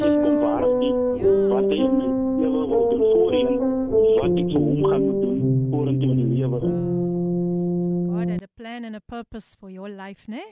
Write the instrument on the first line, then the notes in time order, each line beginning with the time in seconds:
tuba
0.00 D4
0.58 B3
1.21 G3
1.77 C4
2.70 A#3
2.98 A3
3.30 B3
3.59 C4
3.90 A3
4.22 F3
4.50 D3
4.79 G3
5.38 C3
6.62 F3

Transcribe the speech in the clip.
net Sure. kom waarsku Ja. wat hy in my lewe wil doen voorheen wat ek vir hom gaan moet doen vorentoe in die lewe in. Wow. So God had a plan and a purpose for your life, né?